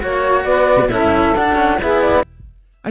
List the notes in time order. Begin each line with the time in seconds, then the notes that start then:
0.00 A#3 F#4 C#5
0.44 B3 B4 D5
0.88 C#4 E4 A4 E5
1.35 D4 F#5
1.55 C#4
1.80 B3 E4 G#4 E5
2.01 D5